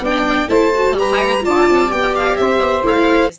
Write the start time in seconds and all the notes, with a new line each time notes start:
0.00 B3 D4 D5 G5
0.48 A3 E4 C5 A5
0.74 F#4
0.93 G3 G4 B4 A#5
1.41 D4 F4 D5 A5
1.69 C4
1.89 B3 G4 G5
2.15 F5
2.36 C4 C5 E5
2.59 B3
2.82 A3 E4 F5